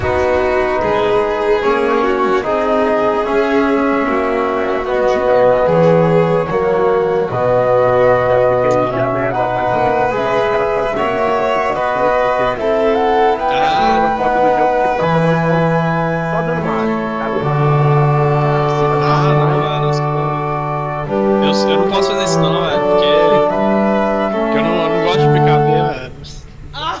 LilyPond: <<
  \new Staff \with { instrumentName = "flute" } { \time 4/4 \tempo 4 = 74 b'2 cis''4 dis''4 | e''2 dis''4 cis''4~ | cis''4 dis''2 e''8 fis''8~ | fis''8 e''2 dis''4 e''8 |
fis''8 g''4 fis''4 gis''4.~ | gis''8 cis''4 d''2~ d''8~ | d''2 b'4 cis''4 | d''4 e''2 fis''4 | }
  \new Staff \with { instrumentName = "violin" } { \time 4/4 fis'4 gis'4. fis'8 gis'4~ | gis'4 fis'2 gis'4 | fis'2.~ fis'8 b'8~ | b'4. cis''4 b'4 a'8~ |
a'8 b'2.~ b'8~ | b'8 a'2.~ a'8~ | a'2 g'2 | a'4 b'4 a'2 | }
  \new Staff \with { instrumentName = "trombone" } { \time 4/4 dis'2 cis'4 dis'4 | cis'2 b2 | ais4 b2 cis'8 dis'8~ | dis'8 gis'4 fis'2 e'8~ |
e'4. dis'4 e'4.~ | e'4. fis'2~ fis'8~ | fis'2 d'4 e'4 | d'2 cis'4 a4 | }
  \new Staff \with { instrumentName = "double bass" } { \time 4/4 b4 gis4 ais4 c'4 | cis'4 ais4 b4 e4 | fis4 b,2. | ais8 gis4 ais4 b4 c'8~ |
c'8 b8 a8 b4 e4.~ | e8 a4 d2~ d8~ | d2 g4 fis8 e8 | fis4 g4 a4 d4 | }
>>